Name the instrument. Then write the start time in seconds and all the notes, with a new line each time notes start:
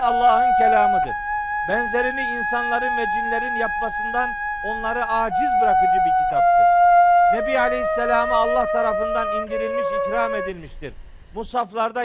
flute
0.00 F#5
1.06 G#5
5.28 F#5
6.31 F5
7.35 D#5
9.48 C#5